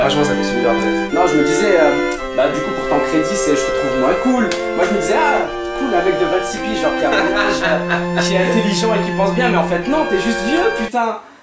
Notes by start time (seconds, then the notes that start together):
0.00 G3 D4 B4 G5
0.53 E4
1.08 D4 F4 A4 F5
1.66 B4
2.16 C4 G4 C5 E5
3.25 A#3
4.36 A3 F4 F5
5.43 A#3 D5 G5
6.54 C4 E4 C5
7.63 F3 F4 A5
9.80 A#3 C#5 G5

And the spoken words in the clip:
Franchement, ça fait super plaisir. Non, je me disais, euh, bah du coup, pour ton crédit, c'est je te trouve moins cool. Moi, je me disais, ah, cool, un mec de 26 piges, genre qui a mon âge, euh, qui est intelligent et qui pense bien, mais en fait, non, t'es juste vieux, putain.